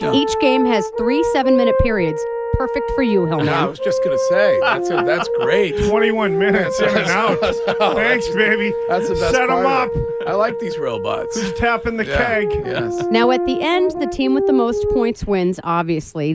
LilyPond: \new Staff \with { instrumentName = "horn" } { \time 4/4 \tempo 4 = 127 a'2 ais'4 c''4 | ais'1 | c''2 f'4 ais'4 | gis'4 g'4 c''4 ais'4~ |
ais'1~ | ais'1~ | ais'2 gis'8. fis'16 f'4~ | f'4 dis'8 f'8 g'4 gis'4 | }